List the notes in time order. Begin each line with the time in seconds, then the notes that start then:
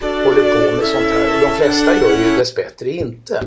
0.00 D4 F#4 A4 D5
0.80 C#4 E4 E5
1.60 D4 F#5
2.04 C#4 E4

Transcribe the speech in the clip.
håller på med sånt här. Och de flesta gör det ju dessbättre inte.